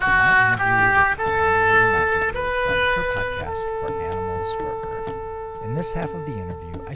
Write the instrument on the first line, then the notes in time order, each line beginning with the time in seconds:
oboe
0.00 F#4
0.58 G4
1.17 A4
2.34 B4
3.45 A4